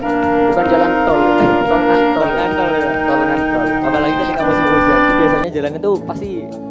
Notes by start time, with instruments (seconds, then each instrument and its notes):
0.00 bassoon A#3, clarinet D4, oboe A#4, flute F5
0.57 bassoon C4, clarinet D#4
1.09 bassoon D4, clarinet F4
1.65 bassoon A#3, clarinet D4
2.19 clarinet D#4, bassoon D#4, flute G5
3.82 oboe C5
4.38 bassoon B3, clarinet D4, oboe D5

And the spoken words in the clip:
bukan jalan tol ya. Tol ngantol. Tol ngantol ya. Tol ngantol. Apalagi ketika musim hujan itu biasanya jalan itu pasti